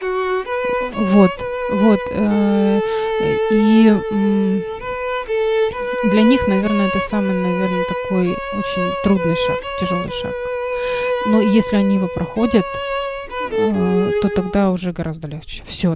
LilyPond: \new Staff \with { instrumentName = "violin" } { \time 4/4 \tempo 4 = 131 fis'4 b'4 cis''4 b'4~ | b'4 a'2.~ | a'2~ a'8 b'4 a'8~ | a'8 b'2 cis''4 b'8~ |
b'2 cis''2 | b'4 cis''4 b'2~ | b'2. cis''4~ | cis''4 b'8 a'8 gis'2 | }